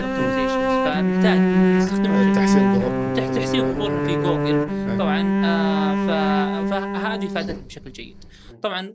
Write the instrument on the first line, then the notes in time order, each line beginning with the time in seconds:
cello
0.00 C4
0.93 F#3
1.87 G3
2.82 C3
3.75 D3
4.67 G3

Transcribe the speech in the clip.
optimizations فنحتاج نستخدمها بشكل تحسين. ظهوركم تحسين ظهورنا في. جوجل إيه. طبعا آه. فهذه فادتنا بشكل جيد. طبعا